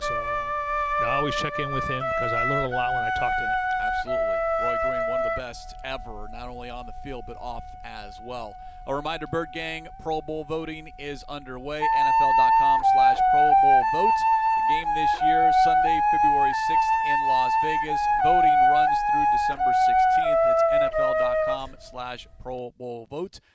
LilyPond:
\new Staff \with { instrumentName = "flute" } { \time 4/4 \tempo 4 = 89 d''2. e''4 | fis''2 e''2 | fis''1~ | fis''1~ |
fis''4. a''4. g''8 fis''8 | g''8 a''4. gis''8 fis''4 gis''8~ | gis''8 a''2 gis''8 fis''4 | gis''4 fis''4 e''4 dis''4 | }